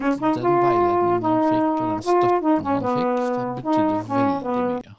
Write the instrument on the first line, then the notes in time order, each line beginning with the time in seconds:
saxophone
0.00 C#4
0.19 D#4
0.40 F4
1.20 D#4
2.03 F4
2.41 D#4
2.61 C#4
2.81 B3
3.63 D#4
4.05 C#4
4.41 B3